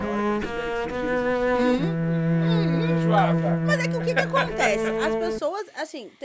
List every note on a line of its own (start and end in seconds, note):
0.00 0.42 G#3
0.44 0.89 A#3
0.90 1.78 B3
1.78 4.47 E3
4.50 5.39 A3